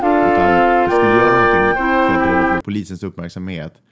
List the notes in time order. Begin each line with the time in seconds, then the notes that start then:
0.00 D4 F4 A4 F5
0.43 C4
0.87 A#3 D5 G5
1.75 C4 E4 C5
2.18 G4